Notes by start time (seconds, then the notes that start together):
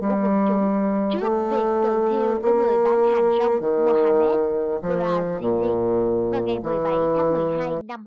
0.00 G3
1.20 A3
2.42 A#3
3.60 D#3
4.81 F3
5.41 A#2
6.62 E3